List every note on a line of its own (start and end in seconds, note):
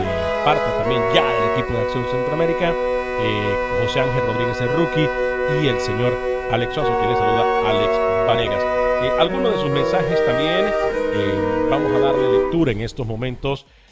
0.00 0.82 G#3
0.00 0.82 G#4
0.00 0.84 B4
0.00 1.66 E5
0.82 1.64 A#3
0.82 10.08 F#4
0.82 1.64 C#5
1.64 6.79 B3
1.64 6.78 B4
1.64 6.78 D#5
6.78 8.43 A#3
6.78 8.44 C#5
6.78 7.61 F#5
7.65 8.44 E5
8.44 9.26 B3
8.44 9.28 B4
8.44 9.26 D#5
9.27 9.68 F#3
9.27 11.75 A#4
9.27 10.08 C#5
9.69 10.09 E3
10.08 10.92 D#3
10.08 10.90 G4
10.08 10.90 D#5
10.91 11.33 G#3
10.91 12.55 D#4
10.91 12.56 B4
11.34 11.74 A#3
11.74 12.57 B3
11.74 12.14 G#4
12.14 12.55 G4